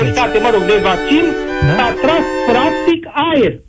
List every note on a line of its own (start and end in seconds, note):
0.00 0.98 D4
0.00 1.94 D4
0.00 1.47 A4
0.00 1.45 F#5
0.99 2.92 F#4
1.47 1.95 B4
1.47 1.96 G5
1.94 2.91 D#4
1.94 2.92 C5
1.94 2.92 A5